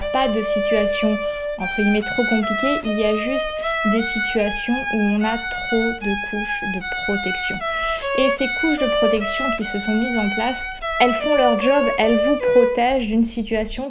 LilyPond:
\new Staff \with { instrumentName = "violin" } { \time 4/4 \tempo 4 = 150 d''1 | g''4 fis''4 e''4 dis''4~ | dis''4 e''4 fis''4 gis''4~ | gis''4 fis''2 gis''4~ |
gis''4 fis''2 e''4 | cis''4 fis''4 d''4 e''4 | fis''2. e''4 | d''4 cis''4 d''4 b'4 | }